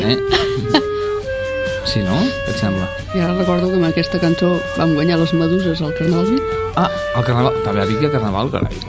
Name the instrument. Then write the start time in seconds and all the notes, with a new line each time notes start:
clarinet
0.00 G4
0.60 G#4
1.23 C5
1.81 C#5
3.07 D#5
3.65 C#5
5.84 B4
6.12 A4
6.73 D5
7.36 A4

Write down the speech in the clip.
Eh? Sí, no? Què et sembla? Ara recordo que amb aquesta cançó vam guanyar les meduses al Carnaval Vic. Ah, el Carnaval, també a Vic hi ha Carnaval, carai.